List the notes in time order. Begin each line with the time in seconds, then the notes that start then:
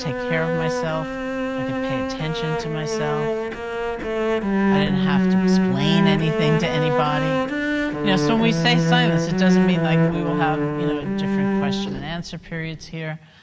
0.00 B3
0.89 C4
2.19 A#3
2.63 A3
3.54 A#3
4.03 A3
4.42 G3
4.88 F#3
5.75 G3
6.20 A3
6.63 B3
7.05 C4
7.48 D4
7.92 D3
8.41 E3
9.29 F#3
9.73 E3
10.12 D3
11.05 G3